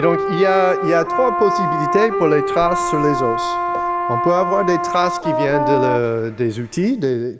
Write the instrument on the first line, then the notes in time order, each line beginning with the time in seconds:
trombone
0.00 G4
1.05 F4
2.09 G4
2.63 F4
5.22 D#4
5.49 D4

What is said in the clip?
donc, il y, a, il y, a, trois possibilités pour les traces sur les os. On peut avoir des traces qui viennent de des outils, des